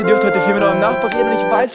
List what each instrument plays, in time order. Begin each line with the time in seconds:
0.00 tuba A3, trombone C4, horn C5, trumpet F5
0.32 trombone D4
0.56 tuba E3, trombone E4, trumpet G5
0.86 tuba F#3
1.11 tuba G3, trombone D4, horn B4